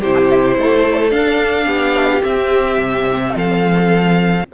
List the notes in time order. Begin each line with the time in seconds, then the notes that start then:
0.00 C3 E4 G4 C5
0.57 A3 A4
1.10 D4 F5
1.66 B3 G4
2.20 C4 E5
2.78 C3
3.36 F3 A4 F5